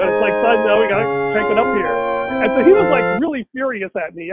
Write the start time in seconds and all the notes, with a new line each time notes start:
0.00 G#3 D#4 C5 G#5
0.90 C#3 C#4 G#4 F5
1.37 C#4 F4
1.63 C4
1.83 A#3 C#5 G5
2.27 C4 E4 C5
2.73 F3 A4 F5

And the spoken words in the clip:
And it's like, son, no, we got to take it up here. And so he was like really furious at me.